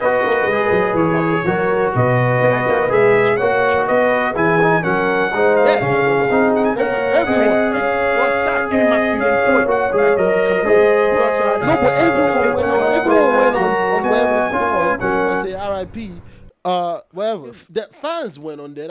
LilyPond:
<<
  \new Staff \with { instrumentName = "trumpet" } { \time 4/4 \tempo 4 = 124 dis''2 cis''2 | dis''2 e''4 fis''4 | dis''4 gis''4 fis''4. f''8~ | f''4. fis''16 gis''16 fis''2 |
f''2 dis''4 f''4 | fis''8 f''8 dis''2. | f''2 fis''4 gis''4 | ais''4 gis''2 fis''4 | }
  \new Staff \with { instrumentName = "horn" } { \time 4/4 b'2. ais'4 | b'2. cis''4 | b'4 gis'4 ais'4 c''4 | gis'2 cis''4 dis''4 |
cis''2 dis''4 cis''4~ | cis''2 c''2 | cis''2. b'4 | ais'4 dis''4 cis''8 b'8 ais'4 | }
  \new Staff \with { instrumentName = "trombone" } { \time 4/4 fis'4 gis'2 fis'4~ | fis'2 gis'4 fis'4~ | fis'4 e'8 dis'8 cis'4 dis'4 | cis'4 dis'4 ais'4 gis'4~ |
gis'1 | fis'8 gis'8 ais'4 gis'2~ | gis'2 cis'8 dis'8 f'4 | fis'2 f'4 cis'4 | }
  \new Staff \with { instrumentName = "tuba" } { \time 4/4 b8 ais8 gis8 fis8 e4 fis4 | b,4 b8 ais8 gis4 ais4 | b4 e4 fis4 gis4 | cis4 c'4 ais4 c'4 |
cis'2 c'4 cis'8 c'8 | ais8 gis8 fis4 gis2 | cis4 cis'8 b8 ais4 gis4 | fis4 b4 cis'4 fis4 | }
>>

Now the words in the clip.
I just watched football and, and I love football and I just knew him. And the guy died on the pitch in China because he had a heart attack. Boy, Yeah, I remember that story. Every- know. everyone. And, and it was sad. Even Marc-Vivien Foé, like from Cameroon, he But- also had a no, heart but attack on the everyone pitch. went on. was so Everyone went on on wherever they could go on and say RIP. Uh, wherever that fans went on there.